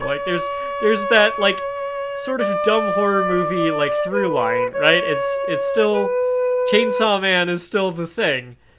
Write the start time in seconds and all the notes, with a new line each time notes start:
0.00 C#5
2.37 D5
4.11 B4
4.71 C#5
5.90 B4